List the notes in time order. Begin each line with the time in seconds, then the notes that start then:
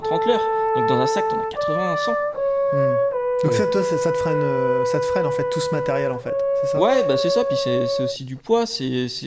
0.01 A4
1.55 D5
2.34 C#5
3.12 B4
6.23 C#5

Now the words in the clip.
30 leurres. Donc dans un sac, t'en as 80, 100. Donc Ouais. ça, toi, ça, ça te freine, euh, ça te freine en fait tout ce matériel en fait, c'est ça? Ouais, bah c'est ça. Puis c'est aussi du poids, c'est